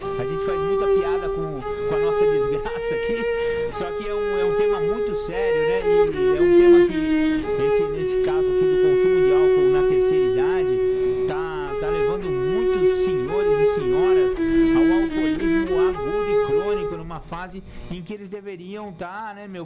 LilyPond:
\new Staff \with { instrumentName = "viola" } { \time 4/4 \tempo 4 = 113 g'2. gis'4~ | gis'4 ais'2 gis'4~ | gis'2 ais'4 gis'8 fis'8 | f'4 dis'4 gis'4 fis'4~ |
fis'1~ | fis'2 gis'4 fis'4~ | fis'4 gis'4 fis'4 e'4~ | e'8 dis'8 e'8 fis'8 gis'2 | }